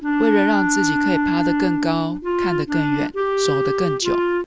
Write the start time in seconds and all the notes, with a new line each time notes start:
0.00 D4
2.22 F4
2.65 D4
3.14 G4
4.01 F4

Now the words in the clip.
为了让自己可以爬得更高，看得更远，走得更久，